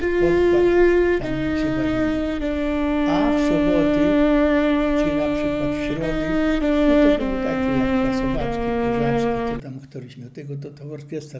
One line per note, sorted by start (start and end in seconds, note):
0.00 1.20 F4
1.22 2.39 D#4
2.39 5.99 D4
6.01 6.61 D#4
6.61 7.18 D4
7.18 8.38 C4
8.39 9.59 A#3